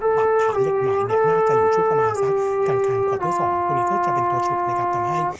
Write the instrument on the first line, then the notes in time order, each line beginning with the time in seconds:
trombone
0.00 A4
0.53 G4
1.08 A4
2.15 G4
3.19 F4